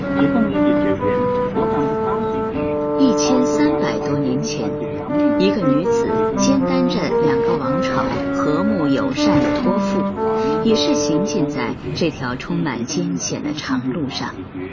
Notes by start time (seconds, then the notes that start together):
0.00 C#4
0.51 D4
0.98 B3
1.53 A3
2.52 D3
5.07 D4
5.60 C4
5.82 A#3
6.06 A3
6.34 G3
6.58 F3
7.08 A#3
7.61 C4
8.12 C#4
9.15 D4
9.62 G3
10.14 A3
10.67 D3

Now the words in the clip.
一千三百多年前，一个女子肩担着两个王朝和睦友善的托付，也是行进在这条充满艰险的长路上，